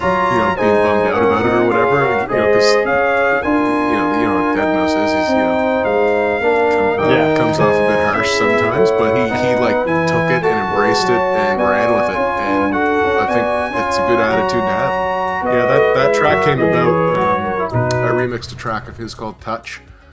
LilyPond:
<<
  \new Staff \with { instrumentName = "trumpet" } { \time 4/4 \tempo 4 = 105 ais''4 gis''4 fis''4 f''4 | dis''4 f''4 gis''2 | g''2~ g''16 f''4.~ f''16~ | f''16 g''4 gis''4 e''4 fis''8.~ |
fis''4~ fis''16 gis''4 a''4.~ a''16~ | a''16 gis''2 fis''4 gis''8.~ | gis''4 ais''2 dis''4 | e''4 dis''8 cis''4. b'4 | }
  \new Staff \with { instrumentName = "horn" } { \time 4/4 cis''4 c''4 ais'4 gis'8 ais'8 | c''4 cis''4 ais'2~ | ais'4~ ais'16 c''2 ais'8.~ | ais'4~ ais'16 c''4 gis'4 cis''8.~ |
cis''16 b'2 a'8 b'8 cis''8.~ | cis''16 d''4 cis''8 b'8 a'4 d''8. | cis''2. b'4~ | b'8 ais'8 b'4. ais'8 fis'4 | }
  \new Staff \with { instrumentName = "trombone" } { \time 4/4 f'4 dis'4 cis'8 dis'8 f'8 fis'8 | gis'2 f'2 | dis'2.~ dis'16 d'8.~ | d'16 dis'2 e'4.~ e'16~ |
e'16 dis'4 e'4 fis'4.~ fis'16~ | fis'4~ fis'16 f'4 fis'4.~ fis'16 | f'4 fis'2. | e'8 fis'8 gis'4 fis'8. e'16 dis'4 | }
  \new Staff \with { instrumentName = "tuba" } { \time 4/4 fis4 gis4 ais8 c'8 cis'4 | gis4 cis'4 d'2 | dis'4~ dis'16 c'4 gis4 ais8.~ | ais16 dis4 gis4 cis'8 b8 a8.~ |
a16 b4 e4 a8 gis8 fis8.~ | fis16 b4 cis'8 d'4 cis'8 b8. | cis'4 fis2 b8 a8 | gis8 fis8 e4 fis4 b,4 | }
>>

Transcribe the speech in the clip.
you know being bummed out about it or whatever, you know, because you know you know deadmau5 is. He's you know comes off, Yeah. comes off a bit harsh sometimes, but he he like took it and embraced it and ran with it, and I think it's a good attitude to have. Yeah, that that track came about. Um, I remixed a track of his called Touch